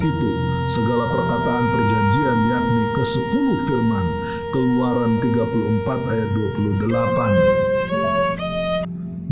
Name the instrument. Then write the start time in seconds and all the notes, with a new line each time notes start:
violin
0.00 A#4
6.90 C5
7.87 C#5
8.38 D#5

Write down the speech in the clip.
itu segala perkataan perjanjian yakni ke sepuluh firman. Keluaran 34 ayat 28.